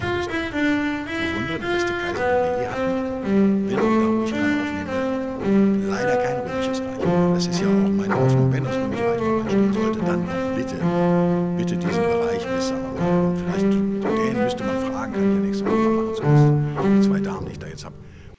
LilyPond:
\new Staff \with { instrumentName = "double bass" } { \time 4/4 \tempo 4 = 111 f'8 e'8 d'4 e'4 f'4 | b4 c'4 g4 a4 | d'4 c'4 g4 b4 | c'4 f4 g4 c4 |
c'8 ais8 a8 g8 a8 f8 c'4 | f2 ais4 c'4 | f4 g4 a8 b8 c'4 | g4 a4 d4 g4 | }